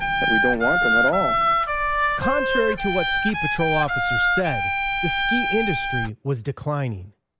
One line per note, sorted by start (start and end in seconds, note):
0.00 0.55 G5
0.60 1.12 F5
1.12 1.66 E5
1.66 2.20 D5
2.20 2.75 C5
2.77 3.32 G5
3.33 3.58 G#5
3.58 3.86 G5
3.87 4.42 F5
4.43 6.09 G5